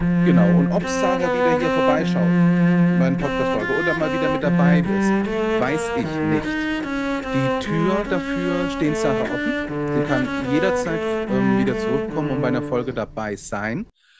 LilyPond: \new Staff \with { instrumentName = "cello" } { \time 4/4 \tempo 4 = 149 f2 c'4 b4 | c'4 f2. | c'4 f'4 c'4 f4 | g4 a4 ais4 dis4 |
dis'4 cis'4 c'4 gis4 | cis'2 a4 d'4 | d4 d'8 cis'8 b4 a4 | g4 a4 d2 | }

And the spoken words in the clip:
genau. Und ob Sarah wieder hier vorbeischaut, meine Podcast-Folge, oder mal wieder mit dabei ist, weiß ich nicht. Die Tür dafür steht Sarah offen. Sie kann jederzeit ähm, wieder zurückkommen und bei einer Folge dabei sein.